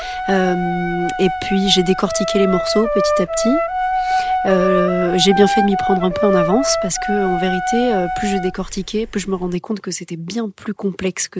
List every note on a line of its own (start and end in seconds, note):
0.00 2.03 F#5
2.04 2.84 E5
2.84 3.24 D5
3.27 3.67 E5
3.67 4.48 F#5
4.48 4.87 D5
4.87 5.06 E5
5.06 5.27 F#5
5.28 5.68 G5
5.69 5.99 F#5
5.99 6.09 E5
6.09 6.49 D5
6.49 6.90 E5
6.93 8.55 F#5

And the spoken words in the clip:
Euh, et puis, j'ai décortiqué les morceaux petit à petit. Euh, j'ai bien fait de m'y prendre un peu en avance parce que, en vérité, euh, plus je décortiquais, plus je me rendais compte que c'était bien plus complexe que